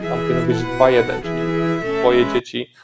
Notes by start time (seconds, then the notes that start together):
0.00 E3 E4 G#4 E5
0.49 A4 F#5
0.60 B2 B4
0.90 D#4
1.06 A4
1.21 E3 E4 G#4 E5
1.80 A3 C#4 A4
2.11 G#3 B4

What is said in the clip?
Tam powinno być 2-1, czyli dwoje dzieci,